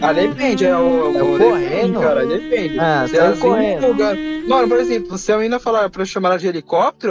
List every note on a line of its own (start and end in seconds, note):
0.00 0.34 D4
0.36 1.01 C4
1.01 1.69 F4
1.71 2.38 A#3
2.38 3.74 D#4
3.76 4.10 C#4
4.10 4.42 D#4
4.42 5.10 F4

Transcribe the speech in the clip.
Ah, depende, é o. Saiu o- depende, correndo? cara, depende. Ah, elas virem correndo. no lugar- Mano, por exemplo, se a menina falar pra eu chamar ela de helicóptero,